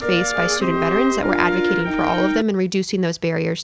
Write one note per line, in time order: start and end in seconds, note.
0.00 0.59 A#3
0.00 0.31 A#4
0.00 0.61 D5
0.00 0.60 F5
0.33 0.60 G#4
0.59 1.20 C4
0.59 1.21 G4
0.59 1.22 C5
0.59 1.21 D#5
1.20 1.81 D4
1.20 1.84 F4
1.20 2.42 A#4
1.20 1.83 F5
1.84 2.42 D#4
1.84 2.42 G5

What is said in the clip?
faced by student veterans that we're advocating for all of them and reducing those barriers